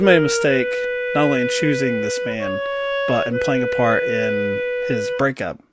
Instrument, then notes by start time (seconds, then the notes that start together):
clarinet
0.00 A#4
0.46 B4
2.38 C#5
3.31 B4